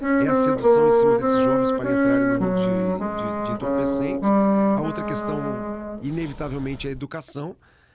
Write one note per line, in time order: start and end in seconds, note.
0.00 0.26 C#4
0.26 0.56 C4
0.61 1.20 A#3
1.20 1.80 C4
1.83 2.39 C#4
2.39 2.98 F#3
2.98 3.58 G#3
3.59 4.19 C#3
4.21 4.80 G3
4.80 6.00 G#3